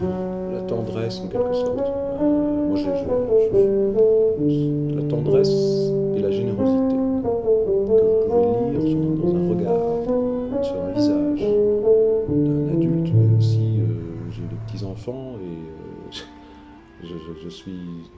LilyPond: \new Staff \with { instrumentName = "tuba" } { \time 4/4 \tempo 4 = 137 fis2. b4 | cis'4 d'4. cis'8 b8 a8 | g4 a4 d2 | g2. c'4~ |
c'8 ais8 a8 g8 a4 ais4 | dis4 f4 ais4 b4 | cis'4 d'4 gis4 a4 | d4 e4 a,2 | }